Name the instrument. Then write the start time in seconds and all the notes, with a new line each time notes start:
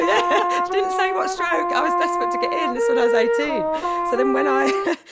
trombone
0.00 F4
0.68 F#4
1.37 F4
2.75 A#4
3.47 D#4
3.81 F4
4.15 G4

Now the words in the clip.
yeah. Didn't say what stroke. I was desperate to get in. This when I was 18. So then when I